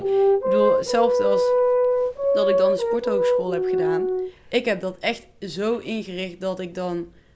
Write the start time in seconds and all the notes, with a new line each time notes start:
0.00 G4
0.41 C5
0.86 B4
2.15 C#5
2.78 A#4
3.02 B4
3.45 F#4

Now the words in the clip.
Ik bedoel, hetzelfde als dat ik dan de sporthogeschool heb gedaan. Ik heb dat echt zo ingericht dat ik dan